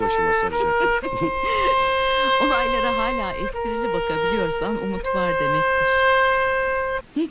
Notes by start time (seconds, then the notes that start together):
0.00 A4
0.51 A#4
1.01 C5
3.54 A#4
5.04 C5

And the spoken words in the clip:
başıma saracaklar. Olaylara hala esprili bakabiliyorsan umut var demektir. Ne